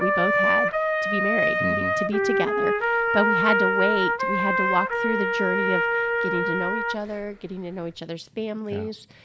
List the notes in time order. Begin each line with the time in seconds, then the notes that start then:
0.00 D5
0.72 D#5
2.12 G4
2.45 G#4
2.80 A#4
4.19 C5
4.90 A#4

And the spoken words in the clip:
we both had to be married and be, mm-hmm. to be together. But we had to wait. We had to walk through the journey of getting to know each other getting to know each other's families